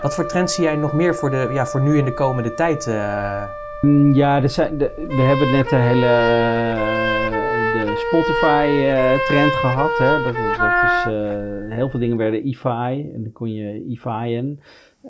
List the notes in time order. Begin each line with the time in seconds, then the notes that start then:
0.00 D5
5.09 C5
5.65 A#4
6.76 C5
7.31 A4
7.85 A#4
8.96 C5
9.77 A#4
10.34 A4
10.57 F4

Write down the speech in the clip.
Wat voor trends zie jij nog meer voor, de, ja, voor nu in de komende tijd? Uh... Ja, er zijn, de, we hebben net de hele uh, de Spotify-trend uh, gehad. Hè? Dat is, dat is heel veel dingen werden EFI en dan kon je EFI'en.